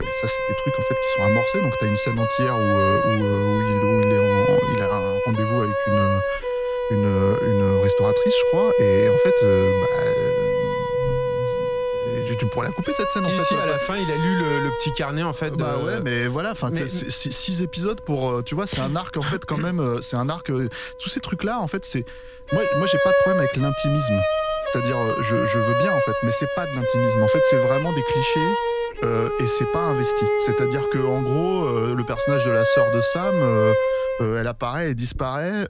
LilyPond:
\new Staff \with { instrumentName = "violin" } { \time 4/4 \tempo 4 = 56 c''2 cis''4 b'4~ | b'4 cis''4 b'2~ | b'1 | cis''4 ais'4 b'2~ |
b'1~ | b'4 cis''4 dis''4 cis''4~ | cis''4 c''4 ais'4 gis'4~ | gis'2 cis''4 c''4 | }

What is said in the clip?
Mais ça, c'est des trucs en fait qui sont amorcés. Donc, t'as une scène entière où où, où il où il est en, il a un rendez-vous avec une une une restauratrice, je crois. Et en fait, euh, bah, euh, tu pourrais la couper cette scène en fait. si, à la fin, il a lu le, le petit carnet en fait. Bah de- ouais, mais voilà, enfin, Mais- six épisodes pour, euh, tu vois, c'est un arc en fait quand même, c'est un arc. Tous ces trucs-là, en fait, c'est moi, moi, j'ai pas de problème avec l'intimisme. C'est-à-dire, je, je veux bien en fait, mais c'est pas de l'intimisme. En fait, c'est vraiment des clichés euh, et c'est pas investi. C'est-à-dire que en gros, euh, le personnage de la sœur de Sam, euh, euh, elle apparaît et disparaît.